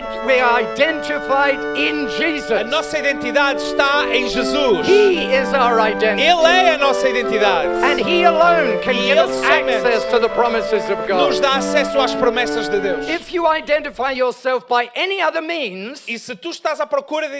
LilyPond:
<<
  \new Staff \with { instrumentName = "clarinet" } { \time 4/4 \tempo 4 = 146 e''2 fis''2~ | fis''1~ | fis''8 d''2 e''4 fis''8~ | fis''8 g''2. e''8~ |
e''8 d''4 e''4 f''4 e''8~ | e''8 d''2 e''4.~ | e''2. d''4 | e''2 fis''2 | }
  \new Staff \with { instrumentName = "horn" } { \time 4/4 cis''2 d''2~ | d''1~ | d''8 a'4 g'2 a'8~ | a'8 b'2. g'8~ |
g'8 d''4 c''4. b'8 c''8~ | c''4. b'4 c''4.~ | c''4 d''4. cis''16 c''16 a'4 | b'4 a'2. | }
  \new Staff \with { instrumentName = "viola" } { \time 4/4 a'1~ | a'1~ | a'8 fis'4 d'4 c'4.~ | c'8 d'2. c'8~ |
c'8 g'2 f'4 g'8~ | g'8 a'4 g'2~ g'8~ | g'8 a'8 b'4 a'4 fis'4 | d'4 cis'4 d'4 cis'4 | }
  \new Staff \with { instrumentName = "bassoon" } { \time 4/4 a2 d2~ | d2.~ d8 d'8~ | d'4. b4 c'4 a8~ | a8 g2. c'8~ |
c'8 b4 c'8 b8 a4 g8~ | g8 f4 g4 c4 c'8 | b8 a8 gis4 a4 d4 | g4 a4 d2 | }
>>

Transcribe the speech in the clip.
we are identified in Jesus. A nossa identidade está em Jesus. He is our identity. Ele é a nossa identidade. And He alone can E give Ele us access to the promises of God. Nos dá acesso às promessas de Deus. If you identify yourself by any other means, E se tu estás à procura de